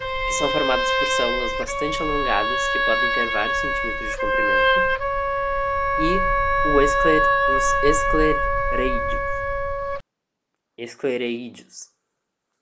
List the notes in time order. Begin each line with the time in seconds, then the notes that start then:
0.00 C5
1.66 C#5
4.17 C5
4.99 C#5